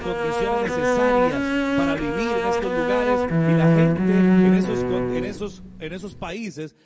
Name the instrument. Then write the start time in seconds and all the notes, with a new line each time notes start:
cello
0.00 A#3
0.68 B3
1.31 C#4
1.98 A#3
2.63 B3
3.29 E3
3.98 F#3
4.63 B2